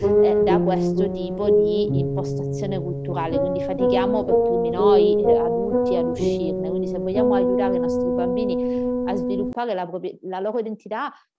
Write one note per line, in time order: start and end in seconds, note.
0.01 0.48 G#3
0.48 0.95 F3
0.95 1.42 F#3
1.42 1.88 G#3
1.88 3.31 C#3
3.31 3.79 C#4
3.79 4.26 B3
4.28 4.76 A#3
4.77 5.24 G#3
5.24 5.70 A#3
5.70 6.18 B3
6.19 7.14 F#3
7.14 9.52 B3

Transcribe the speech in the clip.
eh, da questo tipo di impostazione culturale, quindi fatichiamo per primi noi eh, adulti ad uscirne, quindi se vogliamo aiutare i nostri bambini a sviluppare la, propria, la loro identità